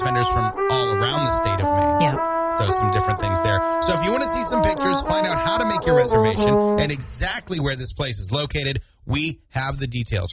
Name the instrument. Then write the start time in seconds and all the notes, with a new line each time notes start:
trombone
0.00 F#4
0.56 G4
1.10 E4
1.60 D4
2.15 E4
2.67 F#4
3.18 E4
4.50 D#4
4.76 C#4
5.05 D#4
5.29 E4
5.82 B3
6.07 A3
6.36 G#3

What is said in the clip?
vendors from all around the state of Maine. Yeah. So some different things there. So if you want to see some pictures, find out how to make your reservation and exactly where this place is located, we have the details.